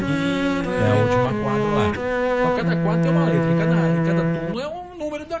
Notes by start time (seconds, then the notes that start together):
0.00 C#4
0.64 B3
1.29 G#3
1.95 B3
2.60 E3